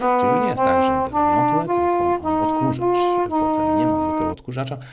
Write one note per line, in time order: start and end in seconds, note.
0.00 0.54 B3
0.54 1.09 C4
1.11 1.64 D4
1.64 2.18 F4
2.20 2.74 D#4
2.75 3.27 F4
3.27 4.33 D#4